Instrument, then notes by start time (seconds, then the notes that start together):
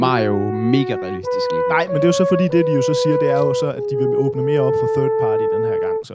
horn
0.01 F#4
1.23 B4
1.86 C#5
2.49 B4
3.73 G#4
4.33 A4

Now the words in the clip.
Mario mega realistisk lige Nej, men det er jo så fordi, det de jo så siger, det er jo så, at de vil åbne mere op for third party den her gang, så.